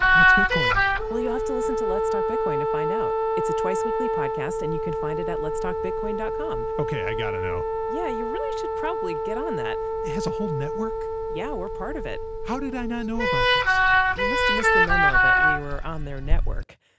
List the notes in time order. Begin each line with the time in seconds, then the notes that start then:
0.00 F#4
0.49 B4
0.74 G4
0.99 A4
13.19 B4
13.65 F#4
14.17 B4
14.63 A4
14.88 G4
15.12 F#4